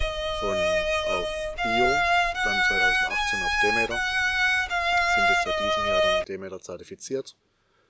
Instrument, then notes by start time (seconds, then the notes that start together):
violin
0.00 D#5
1.57 F5
2.34 F#5
3.10 G#5
3.90 F#5
4.69 F5
5.45 D#5